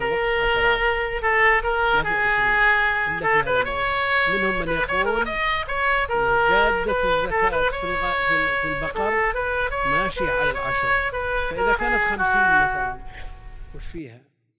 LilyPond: \new Staff \with { instrumentName = "oboe" } { \time 4/4 \tempo 4 = 148 ais'2. a'4 | ais'4 gis'2. | a'8 b'8 cis''2~ cis''8 b'8 | cis''8 ais'8 dis''4 cis''4 ais'4~ |
ais'4 b'4 a'8 b'8 cis''4~ | cis''2 a'4 b'4 | cis''4 b'4 cis''4. b'8~ | b'8 ais'8 gis'4 fis'2 | }